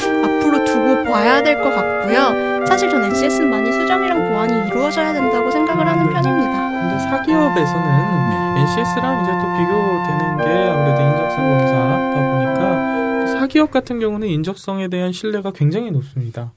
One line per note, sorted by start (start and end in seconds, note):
0.00 1.04 D#4
0.00 0.51 G4
0.00 0.52 A#4
0.00 1.04 G5
0.51 1.03 A4
0.51 1.05 C5
1.04 2.08 A#3
1.04 1.56 A#4
1.04 3.09 D5
1.04 2.08 F5
1.58 2.07 G#4
2.07 3.11 B3
2.07 4.13 G4
2.07 2.59 G5
2.60 3.09 F5
3.09 4.16 C4
3.09 10.33 C5
3.09 4.12 E5
4.12 4.67 F3
4.12 4.65 A4
4.12 6.19 F5
4.67 5.19 G3
4.67 5.17 G4
5.17 5.70 A3
5.17 6.72 F4
5.70 6.21 F3
6.21 7.25 C4
6.21 7.27 G5
6.73 7.25 E4
7.26 10.36 F3
7.26 12.43 F4
7.26 10.37 A5
10.36 11.36 A#3
10.36 11.39 D5
10.36 13.47 G5
11.36 13.43 C4
11.36 12.93 C5
12.43 13.47 E4
12.93 13.45 A#4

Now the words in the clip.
앞으로 두고 봐야 될 것 같고요. 사실 전 NCS는 많이 수정이랑 보완이 이루어져야 된다고 생각을 하는 네. 편입니다. 근데 사기업에서는 네. NCS랑 이제 또 비교되는 게 아무래도 인적성 검사다 보니까 사기업 같은 경우는 인적성에 대한 신뢰가 굉장히 높습니다.